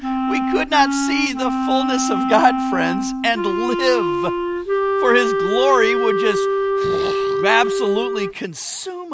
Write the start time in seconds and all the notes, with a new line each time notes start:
0.00 C4
0.68 C#4
1.32 C4
3.34 F4
4.65 G4